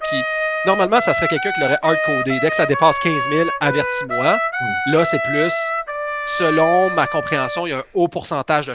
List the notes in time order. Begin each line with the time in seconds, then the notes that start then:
0.00 D#5
0.94 E5
1.35 F#5
1.82 D#5
2.28 E5
2.48 D#5
2.72 C#5
3.63 B4
4.09 E5
4.52 F#5
4.97 E5
5.86 D5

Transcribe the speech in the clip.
qui Normalement, ça serait quelqu'un qui l'aurait hard-codé. Dès que ça dépasse 15 000, avertis-moi. Mm. Là, c'est plus selon ma compréhension, il y a un haut pourcentage de